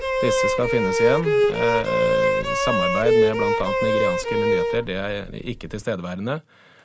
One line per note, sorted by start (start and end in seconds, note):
0.00 0.60 C5
0.63 1.23 A#4
1.24 1.54 G#4
1.54 1.84 A#4
1.84 2.43 C5
2.43 3.03 C#5
3.03 3.33 A4
3.33 3.63 A#4
3.64 4.23 C5
4.23 4.83 A#4